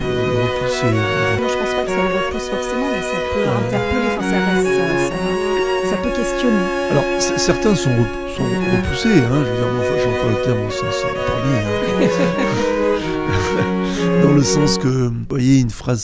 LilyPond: <<
  \new Staff \with { instrumentName = "violin" } { \time 4/4 \tempo 4 = 129 dis''4. e''8 fis''4 dis''4 | cis''4 dis''2. | f''4 fis''4 gis''4 ais''4~ | ais''4 gis''2.~ |
gis''2 ais''8 gis''8 fis''4 | dis''2. cis''4 | dis''2 cis''4 b'4 | ais'2 cis''4 ais'4 | }
  \new Staff \with { instrumentName = "violin" } { \time 4/4 b'2 cis''4 b'4 | ais'8 cis''8 b'2.~ | b'4 ais'8. b'16 cis''2~ | cis''1~ |
cis''1 | b'2. cis''4~ | cis''4 b'4. ais'4 gis'8 | fis'2 gis'4 fis'4 | }
  \new Staff \with { instrumentName = "viola" } { \time 4/4 fis'1~ | fis'1 | gis'4 cis'8 fis'4 f'8 fis'4~ | fis'4 f'2.~ |
f'2 fis'8 f'8 fis'4~ | fis'1~ | fis'8 dis'8 gis'4. dis'4.~ | dis'4 cis'2. | }
  \new Staff \with { instrumentName = "cello" } { \time 4/4 b,4 b4 ais4 b4 | fis8 ais8 b2 ais4 | gis4 fis4 cis4 fis8 gis8 | ais8 fis8 cis'2.~ |
cis'2 fis4 ais4 | b2. ais4 | b8 ais8 gis8 fis8 f8 g8 gis4 | dis4 fis4 f4 fis4 | }
>>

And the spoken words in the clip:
le- le repousser, on va dire. Non, je pense pas que ça repousse forcement, mais ça peut Ouais. interpeller. Enfin, ça reste, ça, ça, ça peut questionner. Alors, certains sont, rep- sont repoussés, hein, je veux dire, bon, j'emploie le terme au sens euh, premier, hein, dans le sens que, vous voyez, une phrase